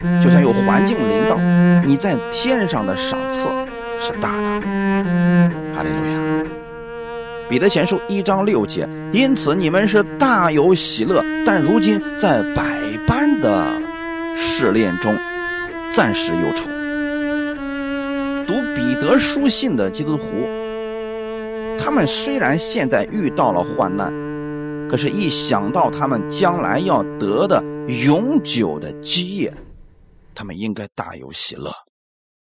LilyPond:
\new Staff \with { instrumentName = "cello" } { \time 4/4 \tempo 4 = 65 f8 g8 a8 f8 ais4 c'4 | ais8 gis8 g8 f8 dis4 ais4~ | ais4 dis2. | dis'4 d'4 dis'4 e'4 |
f'4 e'4 d'4 cis'4 | d'4 a2.~ | a4 d2.~ | d1 | }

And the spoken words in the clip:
就算有环境临到，你在天上的赏赐是大的。哈利路亚。彼得前书一章六节，因此你们是大有喜乐，但如今在百般的试炼中，暂时忧愁。读彼得书信的基督徒，他们虽然现在遇到了患难，可是，一想到他们将来要得的永久的基业，他们应该大有喜乐。